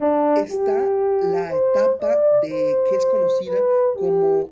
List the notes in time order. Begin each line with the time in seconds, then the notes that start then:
0.00 D4
0.49 G4
1.49 C5
1.99 D5
2.50 C5
3.46 B4
3.95 G4